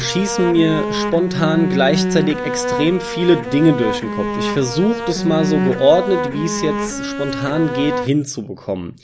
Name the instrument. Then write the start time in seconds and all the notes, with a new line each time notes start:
cello
0.00 A#3
0.55 G#3
1.14 F#3
2.31 B3
2.87 A#3
3.44 B3
4.02 G#3
4.58 A#3
5.15 F#3
5.74 B3
6.33 G#3
6.89 C#4
7.50 B3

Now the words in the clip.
schießen mir spontan gleichzeitig extrem viele Dinge durch den Kopf. Ich versuche das mal so geordnet, wie es jetzt spontan geht, hinzubekommen.